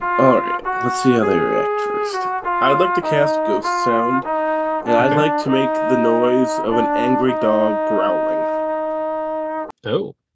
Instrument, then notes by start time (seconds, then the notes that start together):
trombone
0.01 F4
0.64 F#4
1.21 G#4
2.12 F#4
2.44 F4
3.02 D#4
3.63 F4
4.24 D#4
4.85 D4
5.46 D#4
6.71 D4
7.26 D#4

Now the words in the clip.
All right, let's see how they react first. I'd like to cast Ghost Sound, and I'd like to make the noise of an angry dog growling, Oh,